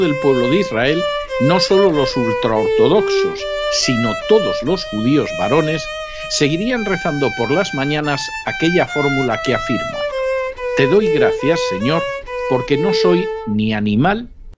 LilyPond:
\new Staff \with { instrumentName = "violin" } { \time 4/4 \tempo 4 = 142 c''2 d''4 c''4 | d''8 c''8 b'4 a'4 g'4 | d''4 e''4 d''4 dis''4~ | dis''1 |
g''2. a''4 | g''4 f''4 e''4. d''8 | c''4 b'4 a'4 b'4 | cis''4 b'4 a'2 | }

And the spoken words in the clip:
del pueblo de Israel, no solo los ultraortodoxos, sino todos los judíos varones seguirían rezando por las mañanas aquella fórmula que afirma, Te doy gracias, Señor, porque no soy ni animal,